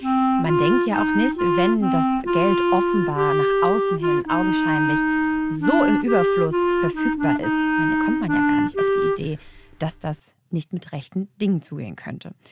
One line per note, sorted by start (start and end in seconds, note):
0.00 0.45 C4
0.45 0.89 F4
0.89 1.34 D#4
1.35 1.77 F4
1.77 2.22 C4
2.23 3.13 F4
3.14 4.00 G4
4.00 4.22 F4
4.25 5.59 D#4
5.59 6.03 D4
6.04 6.49 G4
6.49 6.92 F4
6.92 7.15 D#4
7.16 7.38 D4
7.39 8.24 D#4
8.24 8.69 D4
8.74 9.18 G4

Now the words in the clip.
Man denkt ja auch nicht, wenn das Geld offenbar nach außen hin augenscheinlich so im Überfluss verfügbar ist, man, kommt man ja gar nicht auf die Idee, dass das nicht mit rechten Dingen zugehen könnte.